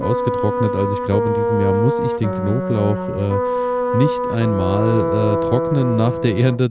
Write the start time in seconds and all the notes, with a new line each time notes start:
0.00 B3
1.10 A#3
2.21 F#3
3.28 B3
4.38 E3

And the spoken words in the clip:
ausgetrocknet. Also ich glaube, in diesem Jahr muss ich den Knoblauch äh, nicht einmal äh, trocknen nach der Ernte,